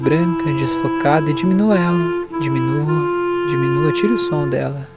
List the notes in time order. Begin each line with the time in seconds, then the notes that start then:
0.00 E4
1.68 F4
2.30 E4
2.85 F4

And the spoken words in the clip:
branca, desfocada e diminua ela. Diminua, diminua, tire o som dela